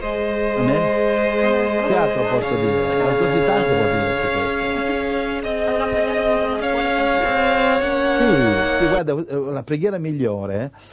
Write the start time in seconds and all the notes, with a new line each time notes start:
0.00 G#3 G#4 C5 D#5
2.41 C#3 C#5 F5
4.26 C#4
5.42 C4 D#5
6.59 C#4 C#5 F5
7.24 C4
7.80 A#3 C#4 F#5
8.40 D#4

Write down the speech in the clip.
Amen? Amen. che Allora, altro pregare- posso dire? Ho così tanto da dire su questo. Allora pregare sempre dal cuore con sincerità. Sì, sì, guarda, eh, la preghiera migliore,